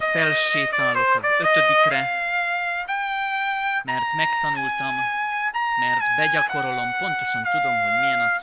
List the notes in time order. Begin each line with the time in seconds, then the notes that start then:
0.00 D#5
0.72 D5
0.95 C5
1.22 D5
1.43 D#5
1.90 F5
2.87 G5
3.87 A#5
4.56 G#5
5.53 A#5
6.00 G#5
6.48 F#5
7.44 F5